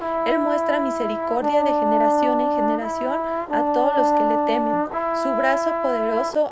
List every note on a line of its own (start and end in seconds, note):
0.00 1.41 E4
1.41 2.80 D4
2.80 3.48 E4
3.48 4.90 D4
4.92 6.33 E4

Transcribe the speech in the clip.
Él muestra misericordia de generación en generación a todos los que le temen. Su brazo poderoso